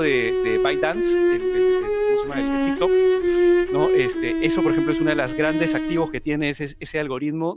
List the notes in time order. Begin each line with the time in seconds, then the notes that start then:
0.00 F#4
0.94 F4
1.39 F#4
1.82 G#4
2.32 C#4
2.76 F#4
3.21 F4
3.66 F#4
4.13 E4
5.24 D#4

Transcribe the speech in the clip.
de, de ByteDance, el, ¿cómo se llama? El, TikTok. ¿No? Este, eso, por ejemplo, es uno de los grandes activos que tiene ese, ese algoritmo